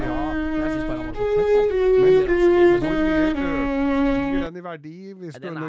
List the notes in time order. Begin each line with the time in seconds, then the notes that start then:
0.00 D#4
1.14 G#4
1.70 F#4
2.26 F4
2.81 D#4
3.34 C#4